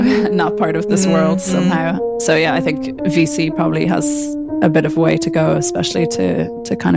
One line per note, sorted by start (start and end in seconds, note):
0.03 1.01 G#3
1.01 1.49 C#4
1.49 1.97 C4
1.97 2.45 A#3
2.45 2.95 C4
2.98 3.47 D4
3.48 3.97 D#4
3.97 4.47 D4
4.48 4.95 D#4
4.95 5.44 E4
5.45 5.94 F4
5.94 6.93 A#3